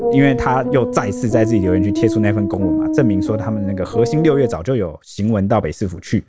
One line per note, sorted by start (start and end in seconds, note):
0.00 0.63 A#3
0.63 1.28 B3
1.31 1.62 E4
1.62 1.94 D#4
1.94 2.59 E4
2.60 3.25 D#4
3.25 3.90 C#4
3.92 4.55 A#3